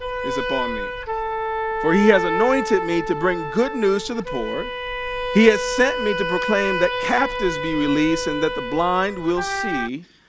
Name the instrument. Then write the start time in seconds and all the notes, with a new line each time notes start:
oboe
0.00 B4
1.07 A4
4.25 B4
9.35 G4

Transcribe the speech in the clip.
is upon me for he has anointed me to bring good news to the poor. He has sent me to proclaim that captives be released, and that the blind will see,